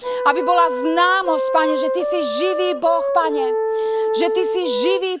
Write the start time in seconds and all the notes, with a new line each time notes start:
0.01 B4
1.23 C5
1.99 D5
2.82 C#5
3.21 A4
4.62 B4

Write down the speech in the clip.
Aby bola známosť, Pane, že Ty si živý Boh, Pane. Že Ty si živý,